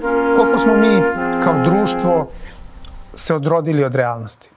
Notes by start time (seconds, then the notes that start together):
0.00 A#3 C#4 F4 A#4
1.13 F3 C4 G#4